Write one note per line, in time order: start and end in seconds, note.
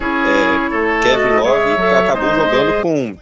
0.00 0.72 C#4
0.00 1.08 E4
0.00 0.70 G#4
0.00 1.07 C#5
0.70 1.43 A3
0.70 1.41 A4
1.08 1.42 F#4
1.08 1.44 D#5
1.42 1.76 G#3
1.42 1.78 G#4
1.42 2.14 C#5
1.42 2.13 E5
1.76 2.12 F#3
1.76 2.14 A4
2.12 2.83 G#3
2.12 2.49 D#4
2.12 2.83 C5
2.12 2.83 D#5
2.49 2.83 G#4